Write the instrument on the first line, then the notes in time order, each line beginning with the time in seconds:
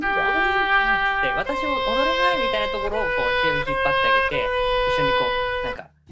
oboe
0.01 G4
1.45 C5
2.92 B4
3.66 C5
4.31 B4